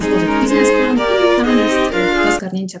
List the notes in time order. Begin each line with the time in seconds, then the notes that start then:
0.00 G#3 C4 D#4 G#4
0.26 C#4 A#4
0.47 D#4 G#4 C5
0.94 A#3 G4 A#4 D5
1.19 F4
1.43 C4 D#4 G#4 D#5
1.69 G4
1.90 D4 F4 A#4 F5
2.15 G#4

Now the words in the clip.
złożyć biznesplan i tam jest e, do zgarnięcia